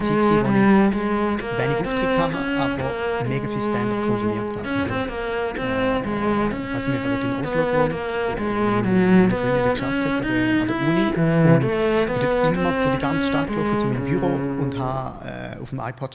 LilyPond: \new Staff \with { instrumentName = "cello" } { \time 4/4 \tempo 4 = 129 gis4 g4 gis4 ais4 | c'4 cis'4 ais4 gis4~ | gis2 cis'8 c'8 ais4 | c'4 gis4 cis'2 |
b4 ais4 gis4 fis4 | b4 cis'4 dis'4 e'4 | e4 a4 b4 c'4 | cis'4 gis4 cis2 | }